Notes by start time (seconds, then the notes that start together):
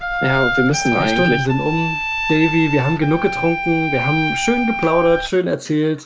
0.00 F5
0.72 G5
1.48 A5
3.00 G5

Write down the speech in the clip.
Ja, wir müssen zwei Stunden eigentlich. sind um. Davy, wir haben genug getrunken, wir haben schön geplaudert, schön erzählt.